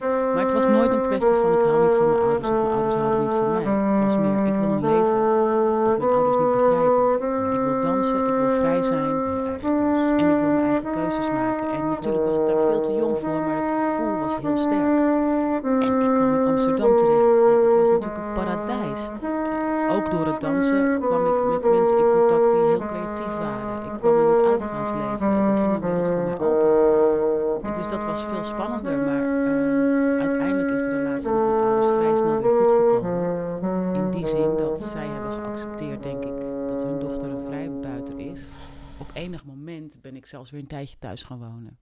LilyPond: \new Staff \with { instrumentName = "bassoon" } { \time 4/4 \tempo 4 = 50 c'4 ais4 a4 g4 | a4 b4 c'2 | d'4 dis'4 dis4 dis'4 | d'4 c'4 ais4 gis4 |
dis'4 cis'8 b8 ais4 gis4 | ais8 gis8 g8 f8 dis4 gis4 | cis'2 a4 ais8 f8 | fis8 dis8 gis4 cis2 | }